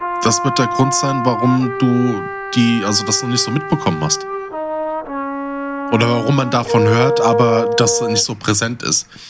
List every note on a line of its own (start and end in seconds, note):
0.00 1.59 F4
1.61 4.51 G4
4.51 5.04 D#4
5.05 6.64 C#4
6.65 8.24 A#3